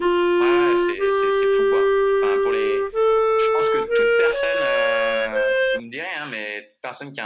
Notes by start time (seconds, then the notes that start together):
0.00 F4
0.97 G4
2.92 A4
3.87 A#4
4.33 C#5
5.31 C5